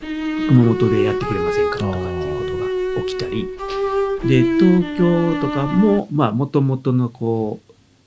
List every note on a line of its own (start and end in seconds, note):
0.02 0.62 D#4
0.62 1.21 F#4
1.21 1.78 G#4
1.78 3.58 F#4
3.58 4.18 G4
4.21 4.80 E4
4.80 5.99 D4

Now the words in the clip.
熊本でやってくれませんか？とかっていうことが起きたり、で、東京とかも、まあ、もともとのこう、